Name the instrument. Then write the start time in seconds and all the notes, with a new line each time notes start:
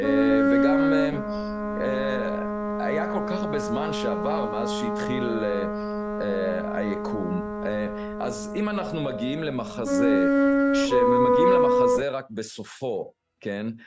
bassoon
0.00 C#4
1.11 G#3
9.83 C#4
10.88 B3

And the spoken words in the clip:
וגם היה כל כך הרבה זמן שעבר מאז שהתחיל היקום. אז אם אנחנו מגיעים למחזה, שמגיעים למחזה רק בסופו, כן?